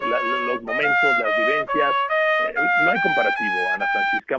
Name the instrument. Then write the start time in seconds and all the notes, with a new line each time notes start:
trumpet
0.00 C#5
0.67 D#5
0.82 F5
1.24 D#5
1.67 C#5
2.09 D#5
2.55 F5
2.94 G5
3.36 G#5
3.79 G5